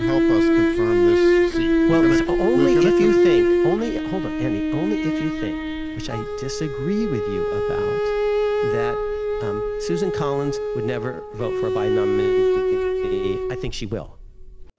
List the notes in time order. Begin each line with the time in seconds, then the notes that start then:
0.00 E4
0.74 F4
1.53 E4
2.26 F4
3.79 D#4
6.09 G#4
11.39 F#4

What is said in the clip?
help us confirm this seat. We're well, gonna, only if you think. Only hold on, Andy. Only if you think, which I disagree with you about, that um, Susan Collins would never vote for a Biden nominee. I think she will.